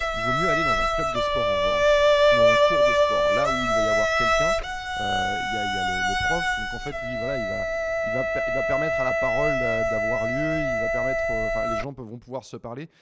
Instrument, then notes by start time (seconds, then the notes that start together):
violin
0.00 E5
1.14 D5
3.45 E5
4.63 F#5
6.91 E5